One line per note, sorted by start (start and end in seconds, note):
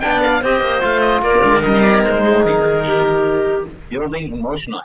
0.00 0.42 B3
0.00 0.42 D4
0.00 0.20 G5
0.07 0.40 D5
0.23 0.43 F5
0.40 0.61 C4
0.40 0.80 G4
0.40 1.21 C5
0.40 0.83 D#5
0.61 0.81 A#3
0.80 1.21 A3
0.80 1.61 F4
0.80 1.01 F5
1.01 1.21 D#5
1.21 1.41 A#3
1.21 2.22 A#4
1.21 1.62 D5
1.43 1.63 G#3
1.61 2.05 G3
1.61 3.62 D#4
1.61 1.82 D#5
1.82 2.02 D5
2.04 2.45 G#3
2.04 2.44 C5
2.22 2.83 G#4
2.44 3.65 D#3
2.44 3.65 A#4
2.86 3.67 G4